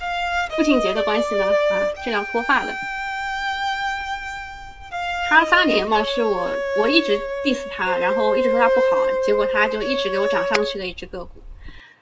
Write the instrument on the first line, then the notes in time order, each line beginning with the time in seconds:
violin
0.00 F5
0.49 D#5
0.95 D5
1.96 G5
4.90 F5
5.38 D#5
5.91 C#5
7.85 C5
9.80 C#5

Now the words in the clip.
父亲节的关系吗？啊，治疗脱发的。哈萨年嘛，是我我一直 diss 他，然后一直说他不好，结果他就一直给我涨上去的一只个股，